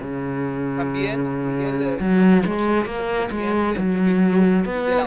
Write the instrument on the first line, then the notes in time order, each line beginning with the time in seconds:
cello
0.00 C#3
1.99 F#3
2.45 G#3
2.85 A#3
3.30 G#3
3.77 F#3
4.64 B3